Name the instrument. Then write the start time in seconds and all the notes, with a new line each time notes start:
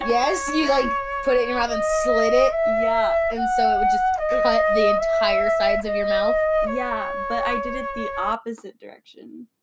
flute
0.00 C#5
1.67 D#5
2.50 E5
3.34 F#5
4.17 D#5
4.98 E5
5.84 D#5
6.67 C#5